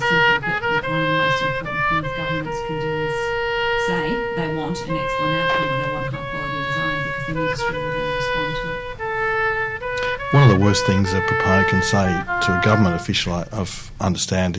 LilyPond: \new Staff \with { instrumentName = "oboe" } { \time 4/4 \tempo 4 = 147 ais'4 gis'8 ais'8 c''2 | d''4 c''4 ais'2~ | ais'1 | c''2. cis''4~ |
cis''2 b'8 ais'8 b'4~ | b'2 a'2 | b'4 cis''4 b'4 a'4~ | a'4. g'8 f'2 | }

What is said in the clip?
simple, but one of the most important things governments can do is say they want an excellent outcome or they want high quality design because then industry will then respond to it. One of the worst things a proponent can say to a government official, I understand,